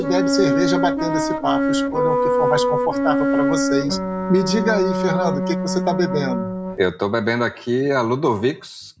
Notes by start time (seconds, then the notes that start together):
0.00 C#4
0.96 D#4
1.41 C#4
1.93 B3
2.89 C#4
3.88 F#3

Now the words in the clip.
bebe cerveja batendo esse papo. Escolham o que for mais confortável para vocês. Me diga aí, Fernando, o que, que você está bebendo? Eu estou bebendo aqui a Ludovicos.